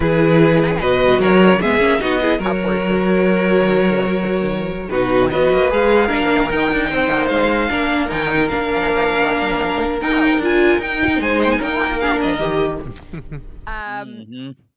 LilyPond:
<<
  \new Staff \with { instrumentName = "violin" } { \time 4/4 \tempo 4 = 150 b'2 dis''4 cis''4 | e''4 dis''4 cis''2~ | cis''1~ | cis''16 b'4 dis''4 f''4.~ f''16~ |
f''16 g''2 f''4.~ f''16~ | f''16 g''4 f''2~ f''8.~ | f''4 g''4 gis''4 g''4 | gis''8 g''16 gis''16 g''4 f''8 dis''4. | }
  \new Staff \with { instrumentName = "violin" } { \time 4/4 gis'2 b'4 ais'4 | gis'4 fis'8 gis'8 ais'2~ | ais'1~ | ais'16 fis'4 b'2 ais'8.~ |
ais'4~ ais'16 c''2 ais'8.~ | ais'1~ | ais'1 | c''4 ais'2. | }
  \new Staff \with { instrumentName = "viola" } { \time 4/4 e'2 fis'2 | b8 cis'8 dis'8 e'8 fis'2~ | fis'1~ | fis'16 dis'4 fis'4 gis'4 d'8.~ |
d'16 dis'2. d'8.~ | d'16 dis'4 d'2~ d'8.~ | d'4 dis'4 f'4 dis'4~ | dis'2 d'4 g'4 | }
  \new Staff \with { instrumentName = "cello" } { \time 4/4 e2 b,4 fis4 | gis8 ais8 b4 fis2~ | fis1~ | fis16 b,4 b8 ais8 gis4 ais8.~ |
ais16 dis'8 d'8 c'8 ais8 gis4 ais8.~ | ais16 dis4 ais2~ ais8.~ | ais4 dis'4 d'4 dis'4 | gis4 ais2 dis4 | }
>>